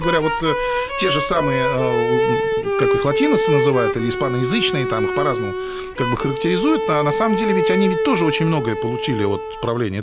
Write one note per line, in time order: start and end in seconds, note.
0.01 0.20 B4
0.20 0.43 A#4
0.44 0.88 B4
0.88 1.32 C#5
1.36 1.77 B4
1.77 2.63 A4
2.63 3.07 G4
3.09 3.73 A4
3.73 3.95 G4
3.96 5.94 F#4
5.95 6.17 B4
6.18 9.70 A4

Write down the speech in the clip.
говоря, вот э, те же самые, э, как их латиносы называют, или испаноязычные, там их по-разному как бы характеризуют, а на самом деле ведь они ведь тоже очень многое получили от правления